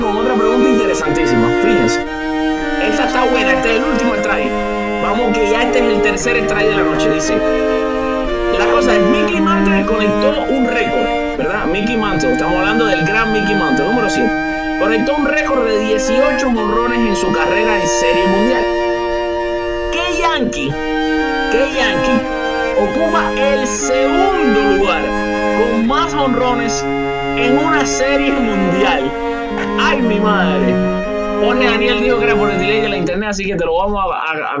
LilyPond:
<<
  \new Staff \with { instrumentName = "violin" } { \time 4/4 \tempo 4 = 58 dis''4 f''4 g''2 | f''2 dis''2 | d''4 dis''4 f''4 g''4~ | g''2.~ g''8 gis''8 |
ais''1 | g''4 gis''8 g''8 gis''4 f''8 g''8 | gis''4 f''2.~ | f''4 dis''2 f''4 | }
  \new Staff \with { instrumentName = "violin" } { \time 4/4 ais'2. c''4~ | c''4 ais'8 gis'8 g'4 a'4 | ais'1~ | ais'2. c''4 |
d''1 | ais'4 c''2 gis'4 | c''4 gis'2. | ais'2 gis'2 | }
  \new Staff \with { instrumentName = "viola" } { \time 4/4 g'4 f'4 dis'2~ | dis'4 d'4 dis'2 | f'4 dis'4. d'8 dis'4~ | dis'1 |
f'1 | dis'2. cis'4 | dis'4 cis'2.~ | cis'2 c'4 gis4 | }
  \new Staff \with { instrumentName = "cello" } { \time 4/4 dis'4 d'4 dis'8 d'8 c'8 ais8 | gis4 ais4 dis4 c'4 | ais8 gis8 g8 gis8 ais4 dis4~ | dis2 dis'4 c'4 |
ais1 | dis'8 cis'8 c'8 ais8 gis4 cis'4 | gis4 cis2 cis'8 c'8 | ais8 gis8 fis4 gis4 cis4 | }
>>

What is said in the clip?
con otra pregunta interesantísima. Fíjense. Esta está buena, este es el último strike. Vamos que ya este es el tercer strike de la noche. Dice, la cosa es, Mickey Mantle conectó un récord, ¿verdad? Mickey Mantle, estamos hablando del gran Mickey Mantle, número 7. Conectó un récord de 18 honrones en su carrera en Serie Mundial. ¿Qué Yankee, qué Yankee ocupa el segundo lugar con más honrones en una Serie Mundial? ¡Ay, mi madre! Jorge Daniel dijo que era por el delay de la internet, así que te lo vamos a,